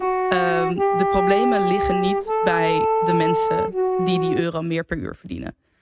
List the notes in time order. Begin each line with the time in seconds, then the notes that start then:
0.00 F#4
0.74 G4
2.25 A4
3.69 F#4